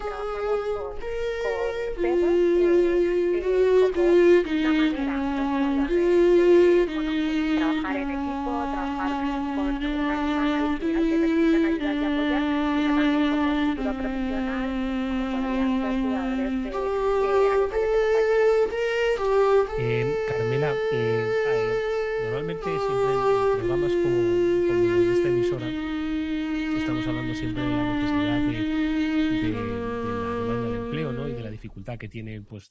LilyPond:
\new Staff \with { instrumentName = "viola" } { \time 4/4 \tempo 4 = 61 gis'4 ais'4 f'4. fis'8 | f'8 dis'8 cis'4 f'4 dis'4 | cis'2 d'4 e'4 | d'2 c'2~ |
c'4 g'4 a'4 ais'8 g'8 | a'2. g'4 | f'2 dis'2 | d'4 dis'4 ais2 | }